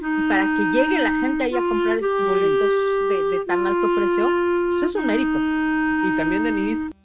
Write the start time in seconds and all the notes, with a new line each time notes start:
0.00 D#4
1.49 F4
1.99 G4
3.46 F4
4.93 D#4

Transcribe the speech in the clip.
y para que llegue la gente ahí a comprar estos Sí. boletos de, de tan alto precio, pues es un mérito. Y también, Denise,